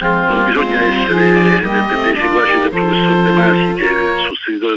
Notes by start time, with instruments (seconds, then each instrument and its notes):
0.00 cello F3, viola G#3, saxophone C4, oboe F4
0.27 cello G3, viola A#3
0.53 cello G#3, viola C4, saxophone F4, oboe C5
0.83 cello G3
1.06 cello F3, viola F4, saxophone G#4
1.34 oboe D5
1.61 cello G3, viola A#3, saxophone G4, oboe D#5
1.89 cello A3, viola C4
2.14 cello A#3, viola D4, saxophone F4, oboe D5
2.44 viola D#4, saxophone G4
2.71 cello F3, viola F4, saxophone A4, oboe C5
3.76 cello A#3, saxophone A#4, oboe C#5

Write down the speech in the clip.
non bisogna essere de, de, dei seguaci del professor De Masi che è il sostenitore